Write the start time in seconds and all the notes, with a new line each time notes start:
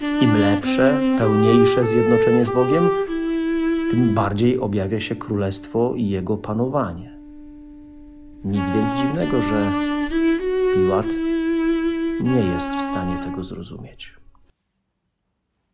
0.00 D4
0.62 C4
1.21 G4
1.82 A4
2.46 G4
3.07 E4
4.28 D4
8.54 C#4
9.21 D4
10.10 E4
10.39 F#4
11.03 E4
12.24 C#4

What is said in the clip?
Im lepsze, pełniejsze zjednoczenie z Bogiem, tym bardziej objawia się królestwo i jego panowanie. Nic więc dziwnego, że Piłat nie jest w stanie tego zrozumieć.